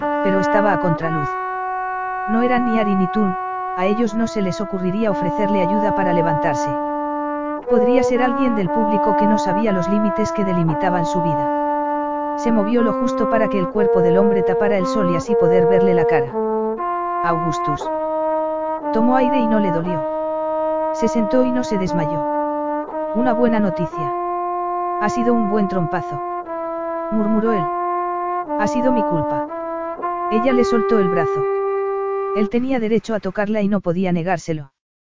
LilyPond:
\new Staff \with { instrumentName = "trombone" } { \time 4/4 \tempo 4 = 59 d'4 fis'2. | e'4 d'2~ d'8 b8 | cis'8 d'4 e'4 d'4.~ | d'8 c'4 ais4 c'8 ais4 |
a8 f'4 dis'4 d'4 dis'8~ | dis'4. d'4 dis'4 f'8~ | f'2 e'4 f'4 | d'4 e'8 f'8 g'2 | }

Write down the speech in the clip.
pero estaba a contraluz. No eran ni Ari ni Tun, a ellos no se les ocurriría ofrecerle ayuda para levantarse. Podría ser alguien del público que no sabía los límites que delimitaban su vida. Se movió lo justo para que el cuerpo del hombre tapara el sol y así poder verle la cara. Augustus. Tomó aire y no le dolió. Se sentó y no se desmayó. Una buena noticia. Ha sido un buen trompazo. Murmuró él. Ha sido mi culpa. Ella le soltó el brazo. Él tenía derecho a tocarla y no podía negárselo.